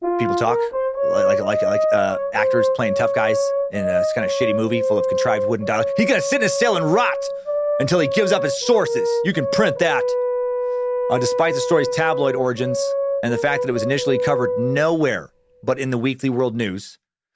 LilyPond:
\new Staff \with { instrumentName = "horn" } { \time 4/4 \tempo 4 = 129 f'4 ais'8 c''8 cis''4 dis''4~ | dis''8 cis''8 c''4 cis''2 | dis''4 cis''4 c''2 | cis''1 |
d''4 cis''4. b'8 ais'4 | cis''4 b'2.~ | b'2. cis''4~ | cis''8 ais'8 b'8 cis''8 b'2 | }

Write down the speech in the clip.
people talk like like like, uh, actors playing tough guys in a kind of shitty movie full of contrived wooden dialogue. He's gonna sit in a cell and rot until he gives up his sources. You can print that. Uh, despite the story's tabloid origins and the fact that it was initially covered nowhere but in the Weekly World News,